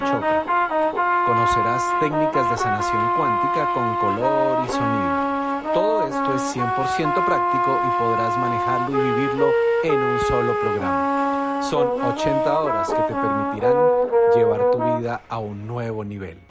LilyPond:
\new Staff \with { instrumentName = "trombone" } { \time 4/4 \tempo 4 = 128 cis'8 dis'8 f'8 dis'8 f'2~ | f'8 dis'8 f'8 fis'8 f'2~ | f'4 dis'4 cis'2 | dis'4 cis'4 fis'4 f'4~ |
f'2. gis'4 | ais'4 gis'2 cis'4~ | cis'4 b8 cis'8 dis'4 e'8 dis'8 | cis'4 b4 ais4 b8 dis'8 | }